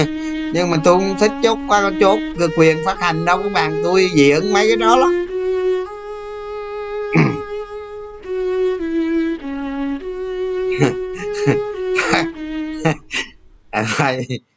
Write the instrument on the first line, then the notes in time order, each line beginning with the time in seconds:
viola
0.00 D#4
0.55 C#4
1.75 D#4
2.34 A#4
2.94 G#4
4.37 F#4
4.67 F4
5.28 F#4
5.85 G#4
8.24 F#4
8.79 E4
9.41 C#4
10.00 F#4
11.17 G#4
11.73 F#4
12.04 E4
12.34 D#4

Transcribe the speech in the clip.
Nhưng mà tôi không thích chốt, qua chốt quyền phát hành đâu các bạn tôi, diễn mấy cái đó lắm phải